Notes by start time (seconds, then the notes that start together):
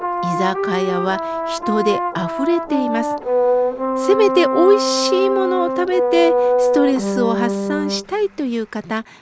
0.00 F4
0.54 G4
1.09 E4
1.61 F4
2.14 E4
2.67 D4
3.22 B3
3.75 C4
5.88 B3
6.97 G3